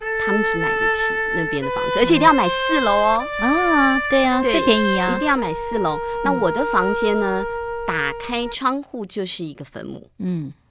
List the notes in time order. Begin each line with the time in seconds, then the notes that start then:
0.00 A4
1.61 B4
2.13 C5
3.19 D5
4.30 C5
5.36 A#4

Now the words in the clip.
他们只买得起那边的房子，而且一定要买四楼哦。啊，对啊，最便宜啊，一定要买四楼。那我的房间呢，打开窗户就是一个坟墓，嗯。